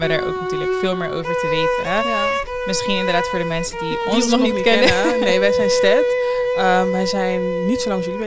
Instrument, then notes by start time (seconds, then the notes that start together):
violin
0.01 F#4
1.23 B4
1.84 C#5
2.45 B4
3.71 A#4
4.28 B4